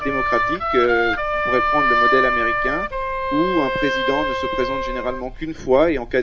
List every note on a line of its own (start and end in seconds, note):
0.00 0.58 D5
0.59 0.88 E5
0.88 1.16 F5
1.16 2.90 D5
2.90 5.21 C5